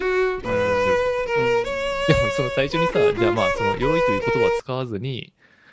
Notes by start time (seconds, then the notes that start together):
0.00 F#4
0.44 B4
1.26 A#4
1.64 C#5
2.71 B4
2.94 G#4
3.16 F4
3.37 C#5
3.56 A#4
3.80 B4
4.20 A#4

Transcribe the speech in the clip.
な感じはするけど。うん。でもその最初にさ、じゃあまあその鎧という言葉を使わずに